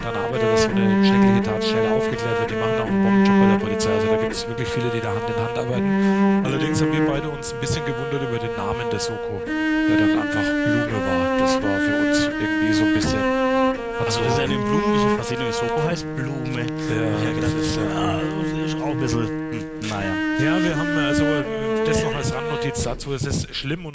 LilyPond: \new Staff \with { instrumentName = "cello" } { \time 4/4 \tempo 4 = 84 ais8 a8 g4 a4 ais8 a8 | g4 a4 ais2 | g4 dis4 ais2~ | ais4~ ais16 dis'4 d'4 c'8.~ |
c'16 d'4 dis'4 c'4 ais8.~ | ais16 gis4 ais4 dis4.~ dis16~ | dis1 | dis'4 d'4 a4 ais4 | }